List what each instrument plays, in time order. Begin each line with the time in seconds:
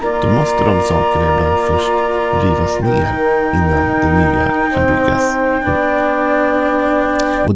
0.00 bassoon A#3, cello F4, saxophone D5, flute A#5
2.81 bassoon D#3, cello D#4, saxophone A#4, flute G5
3.75 bassoon D#4
4.70 bassoon C4, saxophone C5
5.61 bassoon B3, cello D4, saxophone D5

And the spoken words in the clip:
Då måste de sakerna ibland först rivas ner innan det nya kan byggas upp. Och